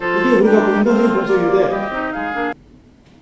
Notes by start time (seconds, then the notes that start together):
0.00 F3 F4 A4 C5
0.41 G3 D4 G4 A#4
0.84 A3 C4 F4 C5
1.26 A#3 D5
1.69 G3 G4 D#5
1.89 C4 D#4
2.12 G#3 G#4 F5
2.32 A#3 D4